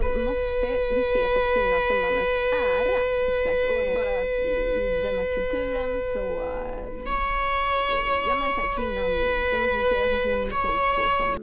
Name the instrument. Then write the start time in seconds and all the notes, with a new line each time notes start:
viola
0.02 B4
7.06 C#5
8.77 B4
10.51 C#5